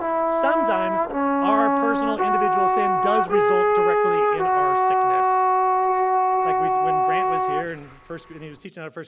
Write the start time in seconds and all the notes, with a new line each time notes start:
0.00 E4
1.10 C#4
2.18 F#4
3.29 G#4
4.39 F#4